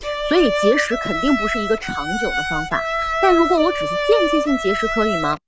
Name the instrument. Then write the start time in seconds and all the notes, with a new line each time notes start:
violin
0.02 D5
0.90 E5
1.81 F#5
2.70 E5
3.57 D5
4.46 E5